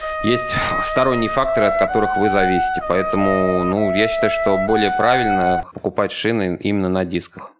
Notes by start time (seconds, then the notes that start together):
0.00 D#5
1.41 E5
1.87 F#5
2.80 D#5
3.75 E5
4.67 F#5